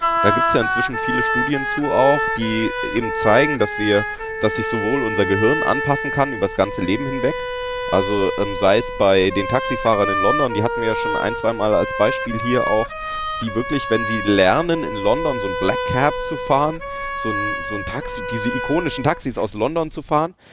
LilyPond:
\new Staff \with { instrumentName = "oboe" } { \time 4/4 \tempo 4 = 100 e'4 fis'8 a'4 gis'8 a'4 | b'4 a'4 gis'4 a'4~ | a'2. b'4~ | b'2.~ b'8 c''8~ |
c''8 d''4 ais'2 c''8~ | c''8 cis''4 dis''4 cis''4.~ | cis''8 b'2.~ b'8 | cis''2 b'2 | }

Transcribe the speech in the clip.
Da gibt es ja inzwischen viele Studien zu auch, die eben zeigen, dass wir, dass sich sowohl unser Gehirn anpassen kann über das ganze Leben hinweg. Also ähm, sei es bei den Taxifahrern in London, die hatten wir ja schon ein, zwei Mal als Beispiel hier auch, die wirklich, wenn sie lernen, in London so ein Black Cab zu fahren, so ein, so ein Taxi, diese ikonischen Taxis aus London zu fahren,